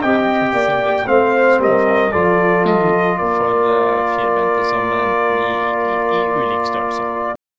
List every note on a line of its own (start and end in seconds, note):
0.00 0.52 C4
0.00 1.06 G4
0.00 0.53 D#5
0.00 1.07 G5
0.52 1.05 A#3
0.52 1.06 D5
1.06 1.59 A3
1.06 2.11 C4
1.06 1.60 C5
1.06 1.59 F5
1.59 2.11 G3
1.59 2.12 A#4
1.59 2.12 D#5
2.12 3.20 F3
2.12 7.36 F4
2.12 3.17 A4
2.12 2.64 D5
2.66 3.17 D#5
3.17 7.36 A#3
3.17 7.36 A#4
3.17 7.36 D5